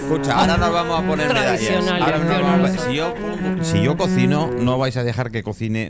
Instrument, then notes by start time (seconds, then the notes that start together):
cello
0.00 C#3
0.35 F#3
0.57 G#3
0.76 A#3
0.97 F#3
1.16 B3
1.37 A#3
1.58 G#3
1.96 D#3
2.17 E3
2.35 F#3
2.77 B3
2.95 A#3
3.17 G#3
3.40 F#3
3.57 E3
4.00 F#3
4.39 B2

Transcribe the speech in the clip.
Escucha, ahora nos vamos a poner medallas. Tradicionales, Ahora yo nos no vamos a- lo soy. si yo pongo, si yo cocino, no vais a dejar que cocine.